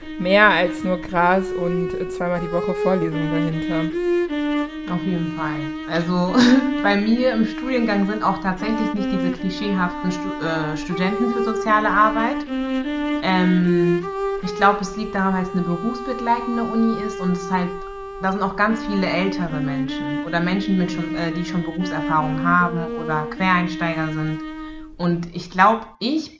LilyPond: \new Staff \with { instrumentName = "viola" } { \time 4/4 \tempo 4 = 77 dis'4. fis'4. gis'4 | d'8 dis'8 f'8 d'8 dis'2 | d'4 dis'2 d'8 c'8 | d'2 g'4 d'4 |
c'8 d'8 dis'8 f'8 g'8 gis'8 g'4~ | g'1 | d'4 c'8 d'8 dis'2 | d'8 c'8 ais4 dis'2 | }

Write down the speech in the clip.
mehr als nur Gras und äh, zweimal die Woche Vorlesung dahinter. Auf jeden Fall. Also bei mir im Studiengang sind auch tatsächlich nicht diese klischeehaften Stu äh, Studenten für soziale Arbeit, ähm, ich glaube, es liegt daran, weil es eine berufsbegleitende Uni ist und es halt, da sind auch ganz viele ältere Menschen oder Menschen, mit schon, äh, die schon Berufserfahrung haben oder Quereinsteiger sind. Und ich glaube, ich